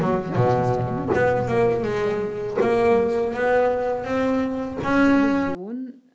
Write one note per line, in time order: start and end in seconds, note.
0.00 0.35 F#3
0.35 1.09 B2
1.14 1.47 B3
1.47 1.83 A#3
1.83 2.57 G#3
2.61 3.34 A#3
3.34 4.04 B3
4.04 4.78 C4
4.83 5.55 C#4